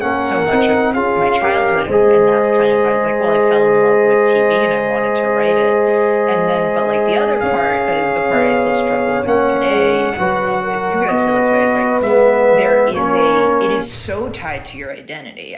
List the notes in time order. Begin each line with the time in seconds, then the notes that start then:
0.00 A#3 C#4 A#4 F#5
0.50 C4 D#4
0.93 C#4 F4 G#4 F5
1.40 G4 A#4
1.86 G#3 G#4 C5 D#5
7.39 C#4 C#5 F5
8.32 B3
9.24 A#3 C#4 F#5
9.69 G#3
10.17 F#3 F#4 B4
10.63 A#4
11.07 B3 B4 D#5
12.01 G#3 B3 E5
12.93 A#3 C#4 A#4 C#5